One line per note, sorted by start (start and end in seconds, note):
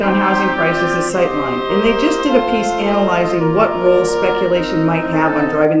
0.00 1.67 C4
0.00 0.56 D#4
0.00 1.12 G4
0.00 0.54 C5
0.54 1.13 F4
0.54 1.11 D5
1.12 2.27 G4
1.12 3.38 C5
1.12 2.27 D#5
1.67 2.24 A#3
2.24 3.37 A3
2.24 4.53 F4
2.24 2.84 F5
2.84 3.39 D#5
3.38 4.52 A#3
3.38 5.08 A#4
3.38 4.52 D5
4.52 5.65 C4
4.52 5.65 D#4
4.52 5.65 D#5
5.11 5.65 A4